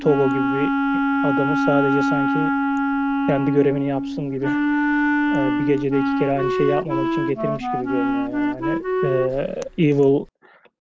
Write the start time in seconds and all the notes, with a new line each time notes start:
0.00 C#4
4.39 D4
5.86 C#4
6.34 F#4
6.86 E4
7.33 A3
7.59 B3
7.82 C#4
8.29 D4
8.59 E4
8.80 F#4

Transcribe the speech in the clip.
Togo gibi bir adamı sadece sanki kendi görevini yapsın gibi, bir gecede 2 kere aynı şeyi yapmamak için getirmiş gibi görünüyor yani hani. Eee, Evil